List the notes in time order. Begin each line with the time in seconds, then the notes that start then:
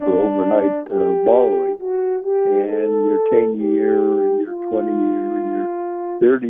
0.00 D4
0.90 G4
1.79 F#4
2.22 G4
2.68 A4
3.59 G4
4.46 F4